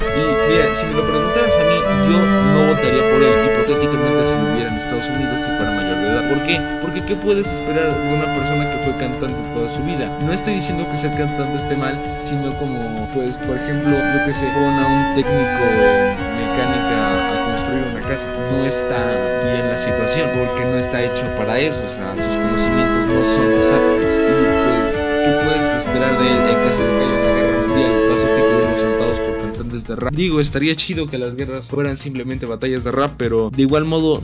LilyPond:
<<
  \new Staff \with { instrumentName = "violin" } { \time 4/4 \tempo 4 = 65 e''4 d''4 e''2 | fis''1 | f''2 fis''2~ | fis''2. g''8 a''8~ |
a''8 g''4 fis''2 dis''8~ | dis''1 | e''4 cis''4 e''4 fis''4 | e''4 d''4 cis''2 | }
  \new Staff \with { instrumentName = "violin" } { \time 4/4 cis''4 d''2 cis''4 | d''4 a'2.~ | a'1~ | a'1~ |
a'8 b'4 cis''2 b'8~ | b'1~ | b'4 a'2. | b'2 a'2 | }
  \new Staff \with { instrumentName = "viola" } { \time 4/4 a'4 b'2 a'4~ | a'4 d'2.~ | d'1~ | d'1~ |
d'4. cis'2 fis'8~ | fis'1 | e'2. d'4 | b4 e'2. | }
  \new Staff \with { instrumentName = "cello" } { \time 4/4 a2 g4 a4 | d4 d'2. | d1~ | d2~ d8 d'4 cis'8~ |
cis'8 b4 ais2 b8~ | b1 | gis4 a8 b8 cis'4 d'4 | gis2 a2 | }
>>